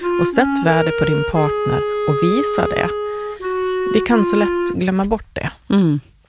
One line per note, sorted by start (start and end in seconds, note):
0.00 0.32 F4
0.32 0.66 C#4
0.66 1.33 A#4
1.33 3.37 G#4
3.39 4.07 F#4
4.08 4.76 F4